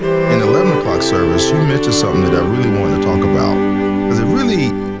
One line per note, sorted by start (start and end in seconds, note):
0.00 0.41 E3
0.00 0.83 G3
0.00 1.68 G4
0.00 0.41 C5
0.41 0.83 D3
0.41 0.83 B4
0.83 1.68 C3
0.83 1.66 E4
0.83 2.08 A4
1.68 2.50 D3
1.68 2.09 D4
1.68 2.49 F#4
2.08 2.50 C4
2.08 4.99 G4
2.49 4.99 G2
2.49 4.99 B3
2.49 4.99 D4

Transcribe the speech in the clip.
in 11 o'clock service, you mentioned something that I really wanted to talk about because it really